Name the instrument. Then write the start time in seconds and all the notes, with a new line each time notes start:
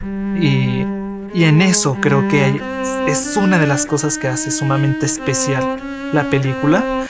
cello
0.02 G3
1.29 G#3
1.94 G3
2.59 C4
3.23 D4
3.88 D#4
5.18 C4
5.78 C#4
6.45 C4